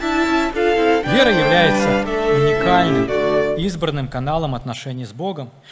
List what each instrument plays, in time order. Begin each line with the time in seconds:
0.00 cello D4, viola E4, violin E5 A5
0.26 cello C#4
0.53 cello D4, viola F4, violin A4 F5
0.76 cello C4, viola E4
1.01 cello B3, viola D4, violin D5 G5
1.30 cello A3, violin C5
1.57 cello G3, violin B4
1.79 violin F5
2.04 cello A3, violin A4 E5
2.58 cello A2, viola C#4
2.84 violin G4
3.07 cello D3, viola A3, violin F#4 D5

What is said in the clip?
Вера является уникальным, избранным каналом отношений с Богом.